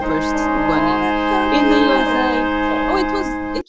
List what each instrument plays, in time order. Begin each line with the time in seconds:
0.00 bassoon G#3, clarinet D#4, oboe C5, flute G#5